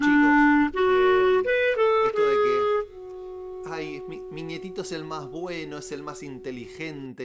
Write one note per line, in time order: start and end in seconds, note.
0.00 0.70 D4
0.73 1.44 F#4
1.44 1.76 B4
1.76 2.11 A4
2.13 2.83 G#4
2.83 7.06 F#4